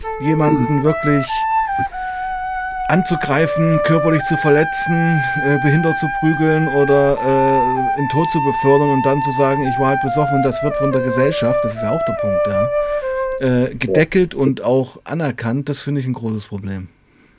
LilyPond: \new Staff \with { instrumentName = "flute" } { \time 4/4 \tempo 4 = 143 a'2 e''4 a''4 | g''8 fis''2.~ fis''8 | d''2 g''2~ | g''1~ |
g''4 a''4. g''8 a''4~ | a''2. g''4 | f''4 e''8 d''8 c''4 d''4 | e''4 d''2 c''4 | }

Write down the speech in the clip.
jemanden wirklich anzugreifen, körperlich zu verletzen, äh, behindert zu prügeln oder äh, in Tod zu befördern und dann zu sagen, ich war halt besoffen und das wird von der Gesellschaft, das ist ja auch der Punkt, ja, äh, gedeckelt ja. und auch anerkannt, das finde ich ein großes Problem.